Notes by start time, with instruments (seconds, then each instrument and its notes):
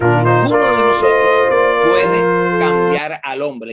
0.00 tuba A#2, trombone D4, horn F4, trumpet A#4
0.24 trombone D#4, trumpet C5
0.49 tuba A#3, trombone F4, horn A#4, trumpet D5
0.98 tuba A3, horn C5, trumpet D#5
1.49 tuba A#3, trumpet D5
1.76 horn A#4
1.99 tuba F3, trumpet C5
2.50 horn A4